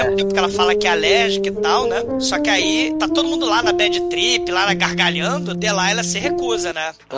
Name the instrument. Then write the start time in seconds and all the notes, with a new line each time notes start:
tuba
0.01 G3
0.52 G#3
1.04 G3
1.54 G#3
1.80 A#3
2.07 C4
2.32 D4
2.60 D#4
3.08 E4
3.62 F4
4.66 F3
6.23 F4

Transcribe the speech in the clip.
mesmo tempo que ela fala que é alérgica e tal, né? Só que aí tá todo mundo lá na bad trip, lá na gargalhando, Delilah se recusa, né?